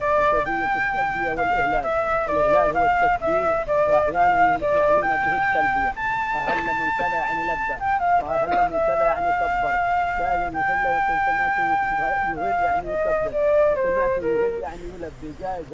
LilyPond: \new Staff \with { instrumentName = "flute" } { \time 4/4 \tempo 4 = 131 d''4 g''2 f''4 | e''4 d''4 f''4 e''4 | d''4 f''4 d''4 g''4~ | g''4 a''2.~ |
a''4 g''8 f''8 e''8 f''8 e''4 | f''2. g''4~ | g''2. f''4 | dis''4 d''4 c''4 ais'4 | }